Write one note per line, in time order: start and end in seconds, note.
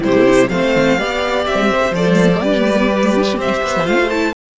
0.00 0.51 C3
0.00 0.48 E4
0.00 0.51 G4
0.00 0.48 C5
0.48 0.98 A3
0.48 0.98 C4
0.48 0.98 C5
0.48 1.45 F5
0.98 1.46 B3
0.98 1.94 G4
0.98 1.70 D5
1.46 1.91 C4
1.46 1.94 E5
1.71 2.42 C5
1.91 2.39 F3
1.91 2.42 A4
1.91 3.39 D5
2.40 3.36 G3
2.40 3.84 G4
2.40 3.38 B4
3.37 3.61 C4
3.37 4.33 C5
3.37 3.86 E5
3.62 3.86 B3
3.84 4.33 A3
3.84 4.08 F4
3.84 4.09 F5
4.09 4.33 E4
4.09 4.33 A5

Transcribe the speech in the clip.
größeren Kinder. Denn äh, diese Gondeln, die sind, die sind schon echt klein,